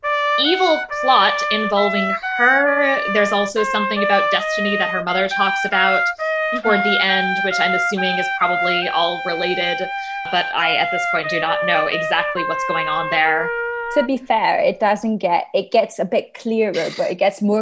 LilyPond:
\new Staff \with { instrumentName = "trumpet" } { \time 4/4 \tempo 4 = 136 d''4 fis''4 d''2 | e''4 fis''4 d''2 | c''4 d''4 dis''4. f''8 | g''4 f''4 dis''4 f''4 |
g''4 f''4 g''4 f''4 | g''1 | f''4. dis''8 d''4 dis''8 d''8 | c''2 ais'2 | }